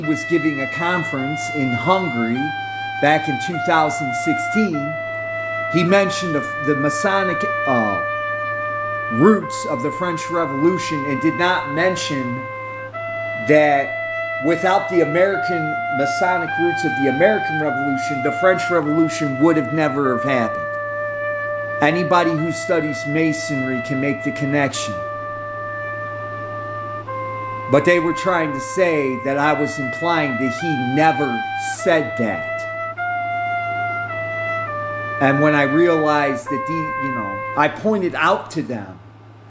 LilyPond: \new Staff \with { instrumentName = "trumpet" } { \time 4/4 \tempo 4 = 51 e''4 f''4 g''4 f''4 | e''4 d''2. | c''2. e''4~ | e''4 f''4 g''4 f''4 |
e''4 d''2 e''4~ | e''4 d''2 c''4~ | c''4 e''4 g''4 e''4 | f''4 e''8 d''4. c''4 | }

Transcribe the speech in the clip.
was giving a conference in Hungary back in 2016, he mentioned the, the Masonic uh, roots of the French Revolution and did not mention that without the American Masonic roots of the American Revolution, the French Revolution would have never have happened. Anybody who studies Masonry can make the connection. But they were trying to say that I was implying that he never said that. And when I realized that the, you know, I pointed out to them